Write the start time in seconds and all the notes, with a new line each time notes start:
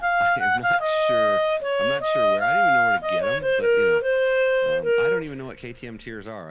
0.00 F5
0.39 F#5
0.62 F5
0.79 D#5
1.61 C#5
2.00 D#5
2.39 F5
3.01 D#5
3.20 C#5
3.42 C5
3.61 A#4
4.02 C5
4.82 A#4